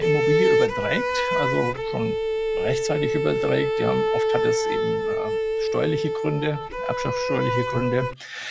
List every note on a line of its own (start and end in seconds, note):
0.00 0.69 A4
0.69 1.75 B4
1.76 6.70 A4
6.71 8.12 B4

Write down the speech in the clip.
Immobilie überträgt, also schon rechtzeitig überträgt. Ja, oft hat es eben äh, steuerliche Gründe, erbschaftssteuerliche Gründe,